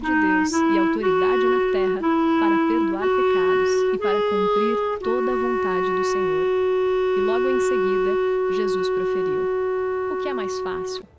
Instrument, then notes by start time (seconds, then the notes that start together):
clarinet
0.02 D#4
0.50 E4
0.99 F#4
1.99 E4
2.98 F#4
3.98 G#4
5.00 F#4